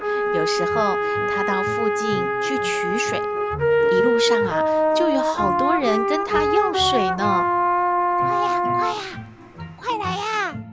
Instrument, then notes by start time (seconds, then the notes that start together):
trombone
0.00 G#4
3.59 A#4
4.49 D#4
5.36 F4
5.82 G4
6.30 G#4
6.72 F#4
7.18 F4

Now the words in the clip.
有时候她到附近去取水，一路上啊，就有好多人跟她要水呢。快呀，快呀，快来呀！